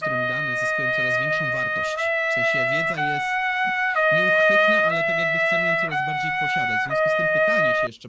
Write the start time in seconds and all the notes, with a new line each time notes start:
0.01 D#5
1.96 E5
2.96 F#5
3.95 D#5
4.90 E5
5.91 F#5
6.89 D#5